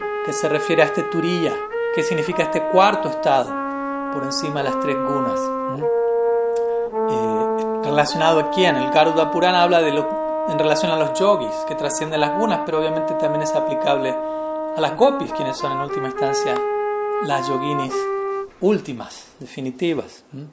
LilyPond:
\new Staff \with { instrumentName = "trombone" } { \time 4/4 \tempo 4 = 104 gis'2. ais'4 | dis'2 cis'2 | c'2 ais2 | a2 d'2~ |
d'4 dis'2.~ | dis'4 d'4 dis'2~ | dis'2 cis'8 dis'8 f'8 g'8 | gis'2 f'4 g'4 | }